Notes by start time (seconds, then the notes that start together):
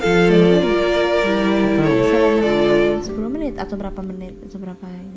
0.00 F3 F4 A4 F5
0.30 D5
0.60 A#3 A#4
1.22 G3 E4
1.82 A3 A4 C#5
2.41 D3 F4 D5